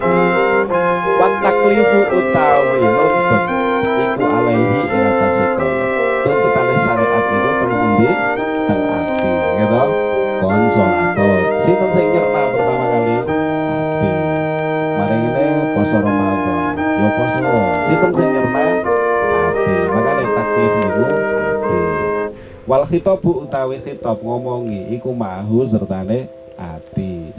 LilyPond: <<
  \new Staff \with { instrumentName = "trumpet" } { \time 4/4 \tempo 4 = 86 f''4 gis''4 f''4 e''4 | f''4 g''4 f''2 | e''4 f''4 d''4 f''4 | g''2. f''4 |
dis''8 f''2~ f''8 g''4~ | g''2. gis''4 | g''4 f''4 dis''4 d''4 | dis''8 d''8 c''4 ais'4 c''4 | }
  \new Staff \with { instrumentName = "horn" } { \time 4/4 gis'8 ais'8 c''8 ais'8 c''8 d''8 c''4~ | c''4 ais'4 a'8 b'8 c''4~ | c''2 ais'2~ | ais'4 c''2 f'4 |
ais'4 c''4 ais'2~ | ais'1~ | ais'4. gis'8 g'8 a'8 ais'4~ | ais'4 gis'4 ais'4. gis'8 | }
  \new Staff \with { instrumentName = "trombone" } { \time 4/4 c'4 f'4. ais'8 g'4 | f'4. e'8 f'8 g'8 a'4 | g'4 f'2~ f'8 d'8 | dis'2. d'4 |
dis'2 d'4 dis'4~ | dis'2. f'4 | dis'4 d'4 dis'4 f'4 | g'8 f'8 dis'2. | }
  \new Staff \with { instrumentName = "tuba" } { \time 4/4 f8 g8 f8 g8 gis8 ais8 c'8 ais8 | a8 f8 c'4 d'4 c'4~ | c'8 ais8 a4 ais8 c'8 d'8 ais8 | dis'8 d'8 c'8 ais8 gis8 g8 gis8 f8 |
g4 gis4 ais4 dis4~ | dis2 dis'4 d'4 | dis'4 ais4 c'4 ais8 gis8 | g4 gis4 g4 gis4 | }
>>